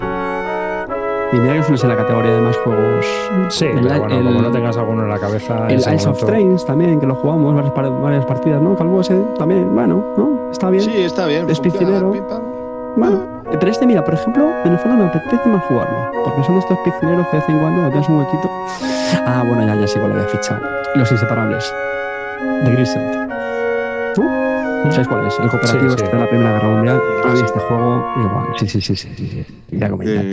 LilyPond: <<
  \new Staff \with { instrumentName = "trumpet" } { \time 4/4 \tempo 4 = 67 fis''4 e''4 dis''4 e''4 | fis''1~ | fis''1~ | fis''1 |
gis''2 ais''4 gis''4 | ais''4 gis''4. fis''8 f''4 | fis''4 gis''4 fis''4 gis''8 fis''8 | f''4 dis''4 f''8. dis''16 cis''4 | }
  \new Staff \with { instrumentName = "horn" } { \time 4/4 a'4 gis'8 ais'8 b'2 | ais'2 b'2~ | b'1~ | b'2. cis''4 |
dis''4 cis''2.~ | cis''4 dis''4 c''4 cis''4~ | cis''4 dis''4 cis''4 c''8 ais'8 | gis'8 ais'8 c''2 ais'4 | }
  \new Staff \with { instrumentName = "trombone" } { \time 4/4 cis'8 dis'8 e'4 fis'4 gis'4 | cis'2 dis'2~ | dis'1~ | dis'2. fis'4~ |
fis'4 f'4 fis'4 f'4 | fis'4 dis'4 gis'2~ | gis'2 ais'4 dis'4 | f'8 g'8 gis'8 fis'8 f'2 | }
  \new Staff \with { instrumentName = "tuba" } { \time 4/4 fis4 cis'4 b8 a8 gis4 | fis2 b2~ | b1~ | b2. ais4 |
b4 cis'4 ais4 cis'4 | fis4 c'4 gis4 cis'4~ | cis'4 c'4 ais4 c'4 | cis'4 gis4 a4 ais4 | }
>>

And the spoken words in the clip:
Y mira que suele ser la categoría de más juegos. Sí, El- pero bueno, el- como no tengas alguno en la cabeza. El Ice of Trains también, que lo jugamos varias, varias partidas, ¿no? Calvo ese también, bueno, ¿no? Está bien. Sí, está bien. Es piscinero. Bueno, eh, pero este, mira, por ejemplo, en el fondo me apetece más jugarlo, porque son de estos piscineros que de vez en cuando te das un huequito. Ah, bueno, ya, ya sé cuál había fichado. Los inseparables. De Grizzled. ¿No? ¿Mm? ¿Sabéis cuál es? El cooperativo Sí, sí. este de la Primera Guerra Mundial. A mí sí. este juego, igual. Sí, sí, sí, sí, sí. sí. Ya comenté.